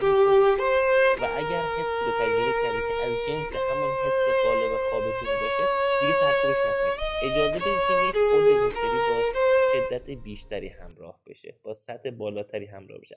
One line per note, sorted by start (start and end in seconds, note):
0.00 0.58 G4
0.58 1.17 C5
1.18 3.51 A#4
3.52 5.24 C5
5.24 6.97 C#5
6.97 7.56 D#5
7.60 8.13 C#5
8.13 8.71 G#4
8.75 9.33 A#4
9.33 9.92 C5